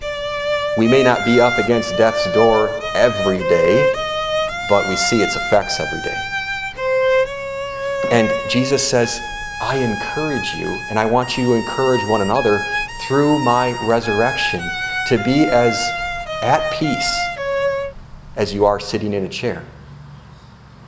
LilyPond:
\new Staff \with { instrumentName = "violin" } { \time 4/4 \tempo 4 = 107 d''4. dis''8 f''4 d''4~ | d''4 dis''4 c''4 dis''4 | f''2 g''2 | c''4 cis''2. |
gis''1 | ais''2 gis''4 ais''4~ | ais''4 gis''4 fis''4 f''4~ | f''4 dis''4 f''4 cis''4 | }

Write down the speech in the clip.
We may not be up against death's door every day, but we see its effects every day. And Jesus says, I encourage you, and I want you to encourage one another through my resurrection to be as at peace as you are sitting in a chair.